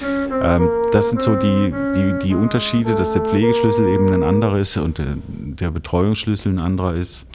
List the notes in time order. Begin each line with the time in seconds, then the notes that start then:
0.00 C#4
0.29 C4
0.57 A#3
1.14 C4
1.70 C#4
2.29 G#3
2.83 A3
3.40 A#3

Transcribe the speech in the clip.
Ähm, das sind so die, die, die Unterschiede, dass der Pflegeschlüssel eben ein anderer ist und der, der Betreuungsschlüssel ein anderer ist.